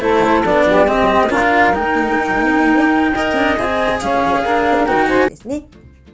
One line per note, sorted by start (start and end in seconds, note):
0.00 0.43 A3
0.00 0.43 E4
0.00 0.65 A4
0.00 0.44 C5
0.45 0.88 B3
0.45 0.86 D4
0.45 0.88 D5
0.66 1.28 G4
0.86 1.29 C4
0.86 1.30 C4
0.86 1.31 D#5
1.28 1.73 D4
1.28 1.73 F4
1.28 3.12 A#4
1.28 1.75 F5
1.73 3.13 D#4
1.73 3.36 D#4
1.73 3.56 G5
3.13 3.56 A#4
3.13 3.99 D#5
3.36 3.57 D4
3.56 4.01 C4
3.56 4.86 G#4
3.56 3.99 G#5
4.00 4.44 C#4
4.00 4.42 C#5
4.00 4.86 F5
4.42 4.87 D4
4.42 5.07 A#4
4.86 5.28 D#4
4.86 5.28 F#4
4.86 5.07 G5
5.07 5.28 C5
5.07 5.28 G#5